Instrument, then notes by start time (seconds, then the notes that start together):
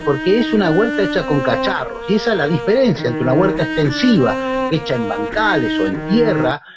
cello
0.00 D#4
0.60 D4
1.19 C4
1.75 A#3
2.98 D#3
3.57 D#4
3.88 D4
4.16 C4
4.73 A#3
5.34 D#4
5.95 D#3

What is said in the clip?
porque es una huerta hecha con cacharros. Y esa es la diferencia entre una huerta extensiva, hecha en bancales o en tierra.